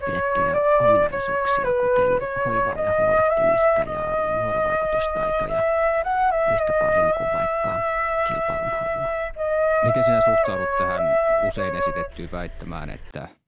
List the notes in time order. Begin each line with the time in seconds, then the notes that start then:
0.00 C#5
0.53 D5
1.11 C#5
1.64 B4
2.19 C#5
2.75 D#5
3.29 E5
3.85 D#5
5.48 E5
6.04 F#5
6.31 E5
6.58 D#5
7.12 E5
9.36 D#5
9.88 E5
10.43 C#5
10.97 E5
11.56 C#5